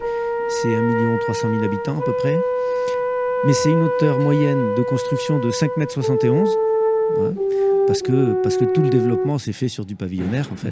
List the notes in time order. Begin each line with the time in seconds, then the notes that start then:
0.00 A#4
1.98 B4
6.00 A4
7.35 G4
8.00 F#4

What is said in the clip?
c'est 1 300 000 habitants à peu près mais c'est une hauteur moyenne de construction de 5,71 m. Hein, parce, que, parce que tout le développement s'est fait sur du pavillonnaire, en fait.